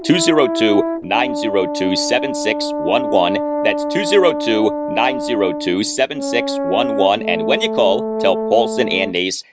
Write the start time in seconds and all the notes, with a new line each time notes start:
0.00 E4
1.02 D4
6.10 C#4
7.11 A3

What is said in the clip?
202 902 7611. That's 202 902 7611. And when you call, tell Paulson and Nace